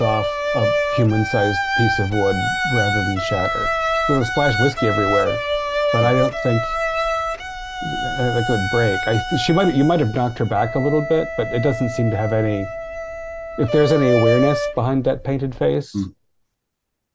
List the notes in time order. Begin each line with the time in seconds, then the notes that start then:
0.00 D5
1.09 G5
2.11 F#5
3.16 E5
4.20 F#5
4.76 E5
5.25 D5
6.32 E5
7.39 F#5
10.54 E5
13.68 D5